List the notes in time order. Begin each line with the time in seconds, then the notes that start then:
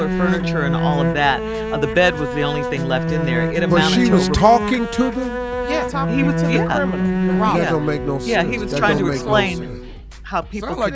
0.00 F#3
0.41 E3
1.17 A3
1.96 B3
2.76 E3
3.55 F#3
4.33 G#3
4.75 A#3
5.12 B3
5.92 E3
6.72 F#3
7.50 B2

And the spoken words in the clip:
her furniture and all of that, uh, the bed was the only thing left in there. It amounted. But amounted she to was over talking to them. Yeah, talking He was- to the yeah. criminal, the That robber. Yeah. don't make no sense. Yeah, he was That trying to make no explain sense. How people Sound like